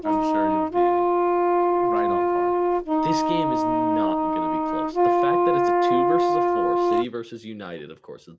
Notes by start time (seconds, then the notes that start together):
0.00 D#4
0.69 F4
2.83 D#4
4.92 F4